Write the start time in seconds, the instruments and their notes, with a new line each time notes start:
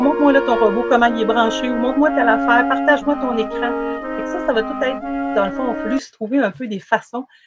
0.00 bassoon A#3, clarinet F4, oboe A#4, flute C#5
1.00 bassoon C4, clarinet D#4, oboe G#4, flute D#5
2.00 bassoon C#4, clarinet C#4, flute F5
3.00 bassoon G#3, clarinet C4, flute D#5
3.49 bassoon A#3, clarinet C#4
4.00 bassoon C4, clarinet D#4
4.51 bassoon G#3, clarinet C4
4.99 clarinet C#4, bassoon C#4, flute F5
5.51 clarinet D#4, flute D#5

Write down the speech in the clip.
montre-moi là ton robot, comment il est branché, ou montre-moi telle affaire, partage-moi ton écran ça, ça va tout être, dans le fond, a fallu se trouver un peu des façons